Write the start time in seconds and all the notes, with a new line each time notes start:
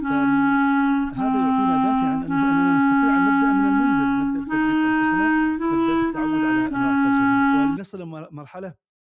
0.00 C#4
1.14 C4
2.25 C#4
4.46 D#4
5.58 E4
6.12 D#4
6.70 C#4